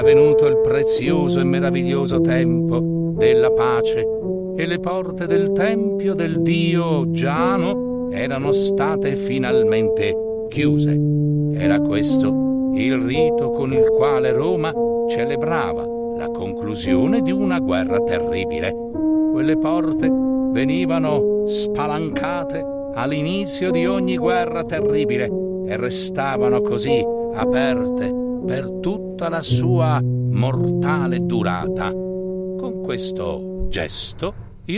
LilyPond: \new Staff \with { instrumentName = "tuba" } { \time 4/4 \tempo 4 = 57 a4 f4 e4 a4 | fis4 g4 e4 b4 | g4 a4 d4 d'8 c'8~ | c'8 ais8 a4 ais2 |
c'4 ais4 dis'4 c'4 | gis4 cis'4. b8 ais8 gis8 | fis4 gis8 ais8 b4 fis4 | b,4 f4 fis2 | }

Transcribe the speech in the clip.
venuto il prezioso e meraviglioso tempo della pace e le porte del tempio del dio Giano erano state finalmente chiuse. Era questo il rito con il quale Roma celebrava la conclusione di una guerra terribile. Quelle porte venivano spalancate all'inizio di ogni guerra terribile e restavano così aperte per tutta la sua mortale durata. Con questo gesto i